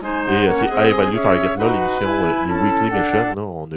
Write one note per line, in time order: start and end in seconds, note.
0.00 0.45 G#3
0.00 0.46 D#4
0.00 0.48 C5
0.00 0.24 G#5
0.25 0.91 F#5
0.46 0.68 A#3
0.46 0.67 C#4
0.46 0.65 C#5
0.65 1.12 C4
0.65 1.57 G#4
0.65 1.10 D#5
0.91 1.13 G#5
1.12 1.57 C#4
1.12 1.58 C#5
1.12 1.56 E5
1.56 2.02 D#4
1.56 2.01 F#4
1.56 2.47 B4
1.56 2.01 F#5
2.01 2.91 E4
2.01 2.46 E4
2.01 2.47 G#5
2.46 2.90 C#4
2.46 3.34 A4
2.46 2.89 A5
2.89 3.34 D4
2.89 3.34 F#5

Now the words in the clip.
Et euh, ces High Value Target là, les missions, euh, les Weekly Missions, on a